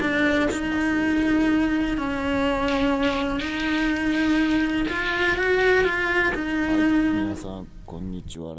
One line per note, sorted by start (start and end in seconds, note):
0.00 0.49 D4
0.51 1.97 D#4
1.97 3.40 C#4
3.40 4.86 D#4
4.88 5.36 F4
5.36 5.84 F#4
5.84 6.33 F4
6.34 7.32 D#4